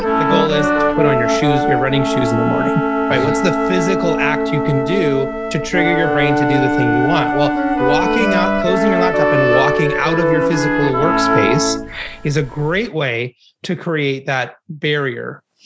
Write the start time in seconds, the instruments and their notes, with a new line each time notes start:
0.00 bassoon A3, clarinet C#4, oboe E4, flute A4
0.28 bassoon G3
0.47 bassoon F#3, clarinet D4, oboe F#4, flute D5
0.73 bassoon D3
0.92 bassoon A3, oboe A4, flute E5
1.17 clarinet C#4
1.39 bassoon D3, clarinet D4, flute F#5
1.85 bassoon A3, clarinet C#4, flute E5
5.71 bassoon D3, clarinet D4, flute F#5
7.30 bassoon D4
7.53 bassoon C#4
7.75 bassoon B3, oboe B4
8.01 bassoon A3
8.17 bassoon G3, flute E5
8.64 bassoon A3, clarinet C#4, oboe A4
9.10 bassoon D3, clarinet F#4, flute D5
9.81 flute C#5
10.01 bassoon E3, clarinet E4, flute B4
10.27 clarinet D4
10.36 clarinet C#4
10.48 clarinet D4, oboe G#4
10.80 flute A4
10.92 bassoon A2, clarinet C#4, oboe E4